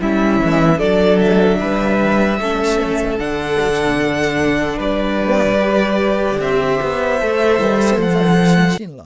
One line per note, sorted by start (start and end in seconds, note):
0.00 0.40 G3
0.00 0.77 C#4
0.00 0.78 E4
0.00 0.79 E5
0.40 0.80 E3
0.77 1.60 F#3
0.77 2.37 D4
0.77 1.58 A4
0.77 1.19 D5
1.19 3.18 E5
1.59 2.39 G3
1.59 2.39 B4
2.39 3.19 A3
2.39 3.18 C#4
2.39 4.76 A4
3.18 4.78 D3
3.18 5.58 D4
3.18 4.78 F#5
4.76 6.38 G3
4.76 6.36 B4
4.76 6.40 D5
5.58 7.18 G4
6.39 6.79 C4
6.39 8.78 C5
6.39 8.01 E5
6.82 7.21 B3
7.20 7.59 A3
7.20 8.78 A4
7.59 7.97 G3
7.97 8.77 F3
7.97 8.78 F#5